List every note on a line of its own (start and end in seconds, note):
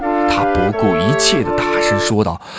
0.00 0.71 D4
0.00 0.37 F4
0.00 0.36 A4
0.00 0.71 F5
0.36 0.72 G4
0.36 0.71 B4
0.71 1.40 A3
0.71 1.04 A4
0.71 1.42 C#5
0.71 1.41 E5
1.04 1.39 G4
1.40 2.10 D3
1.40 2.10 F4
1.40 2.10 A4
1.40 2.10 D5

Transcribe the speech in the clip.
他不顾一切的大声说道